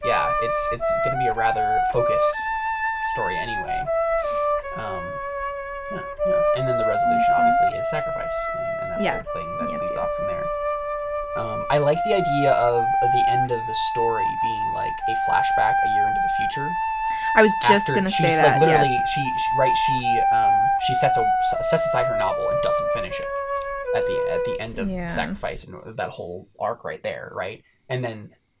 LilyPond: \new Staff \with { instrumentName = "flute" } { \time 4/4 \tempo 4 = 78 d''4 e''8 fis''16 g''16 fis''8 d''8 a''4~ | a''8 gis''16 fis''16 e''8 d''8 cis''2 | d''8 e''8 f''4 e''2 | d''2.~ d''8 f''8~ |
f''8 g''4 a''2 g''8~ | g''4. a''2 g''8~ | g''4 a''4 g''4 fis''4 | e''4 d''4 cis''4 b'4 | }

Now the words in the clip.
Yeah, it's it's going to be a rather focused story anyway. Um, yeah, yeah, and then the resolution Okay. obviously is sacrifice, and and that Yes, whole thing that yes, leads yes. off from there. Um, I like the idea of the end of the story being like a flashback a year into the future I was just after- gonna say like that. literally yes. she, she right she um she sets a sets aside her novel and doesn't finish it at the at the end of Yeah. sacrifice and that whole arc right there right and then